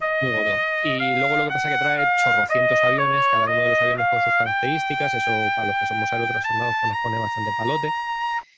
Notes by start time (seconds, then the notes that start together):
0.00 D#5
0.99 F5
1.49 F#5
1.98 F5
2.48 D#5
2.98 C#5
3.47 D#5
3.97 F5
4.45 G5
6.44 A5
6.92 A#5